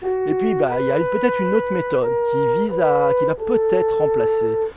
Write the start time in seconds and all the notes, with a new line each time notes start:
0.02 F#4
0.68 B4
2.02 A#4
2.69 B4
3.38 A4